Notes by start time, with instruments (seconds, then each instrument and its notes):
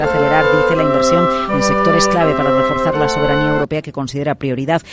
0.00 bassoon A3, viola A4, saxophone C5, oboe F5
0.39 bassoon B3
0.74 bassoon C4, viola G4, oboe E5
1.47 bassoon G3, saxophone B4, oboe D5
2.18 bassoon C4, saxophone C5, oboe E5
2.92 bassoon A3, viola A4, oboe F#5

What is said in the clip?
acelerar, dice, la inversión en sectores clave para reforzar la soberanía europea que considera prioridad.